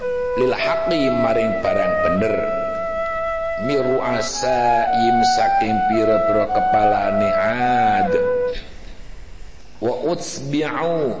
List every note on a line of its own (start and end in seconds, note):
0.00 0.54 B4
0.58 1.63 E5
1.63 2.16 D#5
2.16 4.30 E5
4.32 4.85 G#5
4.85 5.38 F#5
5.38 5.65 G5
5.66 5.92 F#5
5.92 6.46 E5
6.46 7.00 F#5
7.01 7.54 E5
7.56 8.04 F#5
8.04 8.58 B4